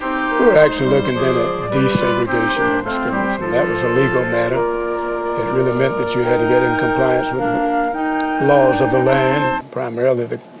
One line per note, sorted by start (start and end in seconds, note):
0.00 0.29 C4
0.00 1.11 D#4
0.00 0.56 G4
0.00 1.13 C5
0.29 0.56 A#3
0.56 0.83 G#3
0.56 1.69 C5
0.83 1.12 G3
1.13 1.68 F3
1.13 1.70 G#4
1.13 2.25 D5
1.68 2.25 G3
1.68 1.97 G4
1.68 2.26 B4
1.97 2.25 F4
2.25 2.54 C4
2.25 2.55 D#4
2.25 2.83 G4
2.25 4.51 C5
2.54 2.82 A#3
2.54 2.84 D4
2.83 3.10 A3
2.83 3.40 C4
2.83 3.11 F4
3.10 3.38 G3
3.10 3.39 G4
3.39 4.52 F3
3.39 6.21 F4
3.39 4.53 A4
4.53 5.66 A#3
4.53 9.05 A#4
4.53 6.22 D5
5.66 6.22 A#2
6.21 7.36 D#3
6.21 7.35 D#4
6.21 7.35 G5
7.35 7.92 A#3
7.35 7.92 D4
7.35 7.92 F5
7.92 8.48 D#4
7.92 9.61 D#4
7.92 9.04 G5
8.50 9.06 D4
9.04 9.61 C4
9.04 9.61 C5
9.04 9.61 A5